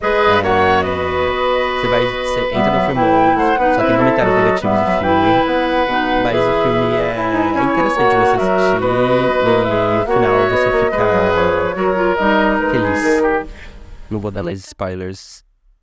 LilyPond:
<<
  \new Staff \with { instrumentName = "flute" } { \time 4/4 \tempo 4 = 143 dis''4 fis''4 dis''2~ | dis''2 e''4 g''4 | fis''4 e''4 dis''4 e''4 | g''4 fis''2 e''4~ |
e''4 gis''2 fis''4 | e''4 dis''2 e''4 | fis''8 e''8 dis''2 cis''4~ | cis''4 dis''4 b'4 ais'4 | }
  \new Staff \with { instrumentName = "oboe" } { \time 4/4 b'4 cis''4 b'2~ | b'1 | c''8 b'4 a'4. b'4~ | b'1~ |
b'2 cis''2 | ais'4 b'2. | cis''2 b'2 | ais'2~ ais'8 gis'4 g'8 | }
  \new Staff \with { instrumentName = "clarinet" } { \time 4/4 gis'4 fis'2.~ | fis'2 b4 e'4~ | e'8 dis'8 e'4 fis'4 b4 | e'2 dis'4 gis'4~ |
gis'4 e'2 fis'4~ | fis'2. gis'4 | fis'2 gis'2 | fis'8 f'8 dis'2. | }
  \new Staff \with { instrumentName = "bassoon" } { \time 4/4 gis4 ais4 b2~ | b2 g8 fis8 e4 | a8 b8 c'4 fis4 g8 fis8 | e4 b4 b,4 e4~ |
e4 e'8 dis'8 cis'8 b8 ais4 | fis4 b4. ais8 gis4 | ais4 b8 ais8 gis8 fis8 f4 | fis4 g4 gis4 dis4 | }
>>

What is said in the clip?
É, Você vai. Você entra no Filmou, só tem comentários negativos do filme. Mas o filme é, é interessante você assistir e o final você fica feliz. Não vou dar mais spoilers.